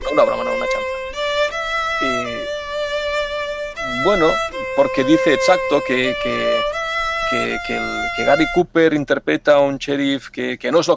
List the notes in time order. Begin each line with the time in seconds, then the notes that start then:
0.02 C5
1.12 D5
1.50 E5
2.24 D5
3.75 E5
4.51 C5
6.03 D5
6.72 E5
7.49 F5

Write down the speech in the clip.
No una broma, no, una chanza. Eh, bueno, porque dice exacto que, que, que, que el- que Gary Cooper interpreta a un sheriff que, que no es lo